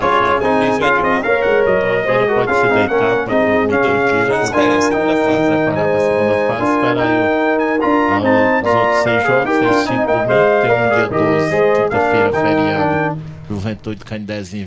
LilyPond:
<<
  \new Staff \with { instrumentName = "trumpet" } { \time 4/4 \tempo 4 = 146 cis''4 gis''4 f''8 dis''8 f''8 fis''8 | dis''2 f''4 fis''4 | dis''4 f''4. fis''8 gis''4 | g''2 gis''2~ |
gis''4 g''4. gis''8 ais''4 | a''4 ais''4 f''4 g''4 | gis''8 g''8 f''2 dis''4~ | dis''4 f''4 g''2 | }
  \new Staff \with { instrumentName = "horn" } { \time 4/4 gis'2. cis''4~ | cis''4 c''8 ais'8 gis'4 ais'4 | gis'2. ais'4~ | ais'2 c''2 |
ais'1 | c''4 d''4. c''8 ais'4 | dis''2 d''4 ais'4 | c''4 ais'2. | }
  \new Staff \with { instrumentName = "trombone" } { \time 4/4 f'4 dis'4 f'4 ais'4~ | ais'4 gis'8 fis'8 f'8 dis'8 cis'4 | dis'4 cis'4. dis'8 f'4 | dis'1 |
f'4 dis'2 f'4 | dis'4 f'4 ais'8 gis'8 g'8 f'8 | dis'4 c''4 ais'8 gis'8 g'4 | gis'4 d'4 dis'4 d'4 | }
  \new Staff \with { instrumentName = "tuba" } { \time 4/4 cis'4 c'4 cis'8 c'8 ais8 gis8 | fis4 gis4 cis'8 c'8 ais4 | c'4 cis'2 d'4 | dis'4 dis4 gis2 |
d'4 dis'2 d'4 | c'4 ais2 dis'8 d'8 | c'8 ais8 gis4 ais4 dis4 | gis4 ais4 dis2 | }
>>